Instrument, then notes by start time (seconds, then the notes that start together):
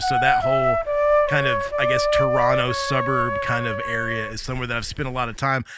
flute
0.00 F#5
0.41 E5
0.85 D5
1.27 C#5
1.70 D5
2.65 C#5